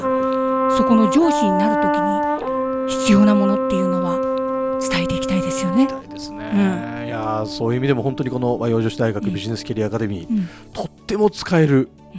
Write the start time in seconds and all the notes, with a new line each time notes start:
0.00 C4
1.20 D4
2.42 C4
6.02 D4